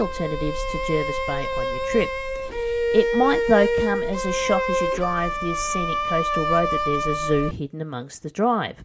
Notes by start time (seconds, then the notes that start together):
0.00 C5
2.51 A#4
4.13 C5
5.01 D5